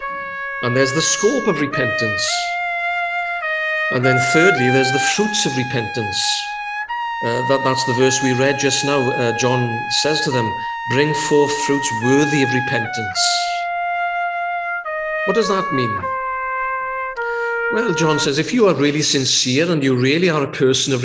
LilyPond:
\new Staff \with { instrumentName = "trumpet" } { \time 4/4 \tempo 4 = 105 cis''2. dis''4 | f''2 dis''4 f''4 | g''4 gis''2. | ais''2 gis''2~ |
gis''2 ais''2~ | ais''4 gis''4. fis''8 f''4~ | f''2 dis''4 cis''4 | c''2 ais'2 | }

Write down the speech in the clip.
And there's the scope of repentance. And then thirdly, there's the fruits of repentance. Uh, that, that's the verse we read just now. Uh, John says to them, Bring forth fruits worthy of repentance. What does that mean? Well, John says, if you are really sincere and you really are a person of